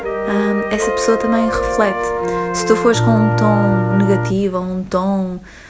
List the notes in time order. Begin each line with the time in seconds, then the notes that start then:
0.00 G3 G4 A#4 D#5
0.73 A3 F4 C5
1.47 A#3 D5
1.84 A#4
2.20 F3 C5
2.56 A4
2.90 A#2 D4 F4 A#4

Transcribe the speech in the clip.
hum, essa pessoa também reflete. Se tu fores com um tom negativo ou um tom